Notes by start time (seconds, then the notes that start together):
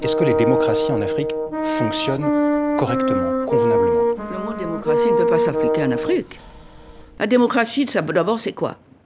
0.00 D#3
1.50 D#4
2.20 D4
2.85 C4
3.48 A#3
4.17 G#3
4.84 A#3
5.50 D#3